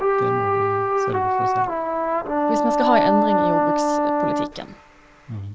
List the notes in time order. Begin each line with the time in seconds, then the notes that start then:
0.00 G4
1.13 F#4
1.68 E4
2.25 D4